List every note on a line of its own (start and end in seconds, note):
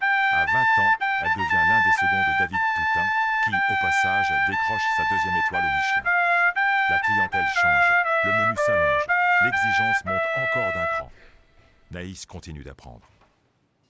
0.00 0.47 G5
0.47 0.97 A5
1.00 1.24 G5
1.24 1.36 A5
1.38 1.49 A#5
1.49 1.97 A5
1.97 2.48 G5
2.52 3.52 A5
3.52 4.51 G5
4.51 5.52 A5
5.53 6.03 G5
6.04 6.54 F5
6.55 7.02 G5
7.02 7.27 A5
7.31 7.55 G5
7.55 8.04 F5
8.04 8.54 E5
8.56 9.06 D5
9.08 9.51 F5
9.51 10.02 G5
10.06 11.06 E5